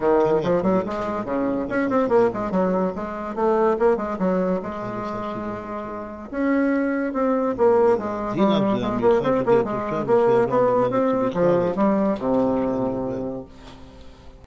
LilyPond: \new Staff \with { instrumentName = "bassoon" } { \time 4/4 \tempo 4 = 143 dis4 f8 fis8 gis4 cis4 | cis'8 c'8 ais8 gis8 fis4 gis4 | a4 ais8 gis8 fis4 gis4~ | gis2. cis'4~ |
cis'4 c'4 ais4 gis4 | g4 gis8 ais8 c'8 ais8 gis4 | ais4 b4 c'4 f4 | g4 c2. | }